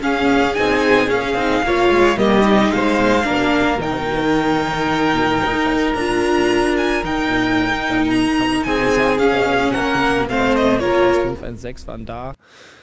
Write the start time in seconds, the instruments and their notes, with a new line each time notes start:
0.00 cello C#4, viola C#4, violin G#4 F5
0.54 cello C4, viola D#4, violin G#5
1.08 cello C#4, viola C#4, violin F5
1.34 cello C4, viola D#4
1.62 cello A#3, viola F4, violin C#5
1.89 cello G#3
2.17 cello G3, viola A#3, violin G4 D#5
2.41 viola D#4
2.69 cello G#3, violin C5 F5
3.22 cello A#3, viola D4, violin A#4
3.78 cello D#3, viola D#4, violin G5
5.43 cello D#4
5.94 cello D4, viola F4, violin A#5
6.76 violin G#5
7.03 cello D#4, viola D#4, violin G5
8.09 violin A#5
8.63 cello C4, violin G#4 G#5
9.18 cello C#4, viola C#4, violin F5
9.71 cello A#3, violin A#4 F#5
10.29 cello A3, viola C4, violin C5 F5
10.55 violin D#5
10.78 cello A#3, viola F4, violin A#4 C#5